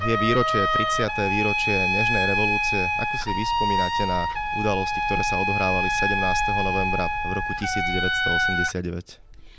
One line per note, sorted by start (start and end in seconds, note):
0.00 1.07 D#5
1.07 3.25 G#5
3.26 4.35 A#5
4.35 7.62 G#5
7.62 8.71 F#5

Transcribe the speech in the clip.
Je výročie, 30. výročie Nežnej revolúcie. Ako si vy spomínate na udalosti, ktoré sa odohrávali 17. novembra v roku 1989?